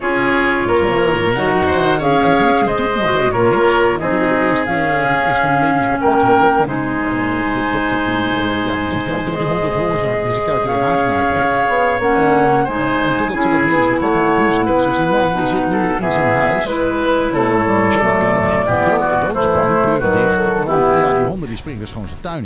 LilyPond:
<<
  \new Staff \with { instrumentName = "flute" } { \time 4/4 \tempo 4 = 90 cis''2 fis''4 f''4 | dis''4 cis''4 dis''4 f''4~ | f''4 g''4 gis''2~ | gis''2 dis''2 |
f''2 fis''4 gis''4~ | gis''4 fis''2. | e''4 b'4 cis''4 d''4~ | d''4 c''4 b'8 a'8 g'4 | }
  \new Staff \with { instrumentName = "oboe" } { \time 4/4 gis'4 ais'4. c''8 cis''4 | c''4 ais'4 gis'2~ | gis'4 ais'4 c''2~ | c''1 |
cis''2. c''4 | gis'4 cis''4 b'4. a'8 | gis'4 b'4 a'2 | g'8 fis'8 e'4 fis'4 e'4 | }
  \new Staff \with { instrumentName = "clarinet" } { \time 4/4 f'2 fis'4 gis'4~ | gis'8 fis'8 f'4 dis'4 cis'4~ | cis'2 dis'2~ | dis'2 gis'2~ |
gis'2 cis'4 dis'4 | e'2. dis'4 | b4 e'2 a4 | b4 e8 a8 fis4 b4 | }
  \new Staff \with { instrumentName = "bassoon" } { \time 4/4 cis'4 ais4 dis'4 cis'4 | gis4 ais4 c'4 cis'4~ | cis'4 ais4 gis2~ | gis1 |
cis'4. b8 ais4 gis4 | cis'8 b8 a4 b4 b,4 | e4 gis4 a8 g8 fis4 | e4 a4 dis4 e4 | }
>>